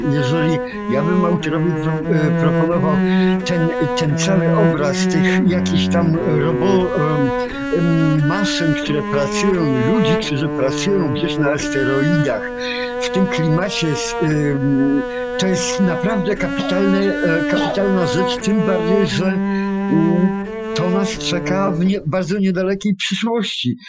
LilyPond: \new Staff \with { instrumentName = "cello" } { \time 4/4 \tempo 4 = 88 b4 gis4 dis4 e4 | fis4 b4 e4 fis4 | fis,4 b,4 b4 cis'4 | d'4 gis4 a4 d4~ |
d4 d'4 b2 | ais4 b2. | cis'4 d'4 b4 a4 | g2 a4 d4 | }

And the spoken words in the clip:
Jeżeli ja bym autorowi pro, proponował ten, ten cały obraz tych jakichś tam robo, maszyn, które pracują, ludzi, którzy pracują gdzieś na asteroidach, w tym klimacie, to jest naprawdę kapitalne, e, kapitalna rzecz, tym bardziej, że mm, to nas czeka w nie, bardzo niedalekiej przyszłości.